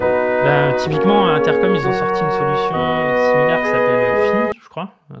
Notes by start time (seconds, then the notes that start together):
0.00 B3 D#4 F#4 B4
0.90 A#3 C#4 C#5
1.36 G#4
1.82 F#3 F#4 A#4
2.72 B3 B4 D#5
3.62 G#4
4.11 G#3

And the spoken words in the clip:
Ouais. Ben, typiquement, Intercom, ils ont sorti une solution similaire qui s'appelle Fin, je crois, un